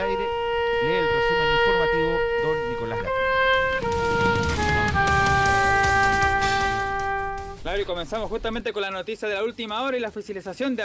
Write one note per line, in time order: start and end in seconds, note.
0.00 3.04 A#4
3.05 3.81 C5
3.81 4.56 A#4
4.56 4.93 G#4
4.93 7.59 G4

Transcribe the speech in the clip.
aire. Lee el resumen informativo don Nicolás Gatica. Claro, y comenzamos justamente con la noticia de la última hora y la oficialización de